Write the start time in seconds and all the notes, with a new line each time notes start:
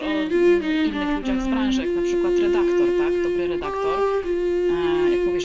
0.01 D#4
0.30 F4
0.61 D#4
0.91 D4
1.21 C4
1.82 F4
3.62 G4
4.24 F4